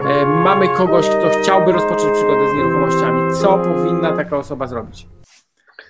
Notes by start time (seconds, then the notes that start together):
0.00 C#3 F4 G#4 C#5
0.85 G3 D#4 A#4 D#5
1.71 G#3 G#4 C5
2.53 E3 C4 G4
3.39 F3 F4 G#4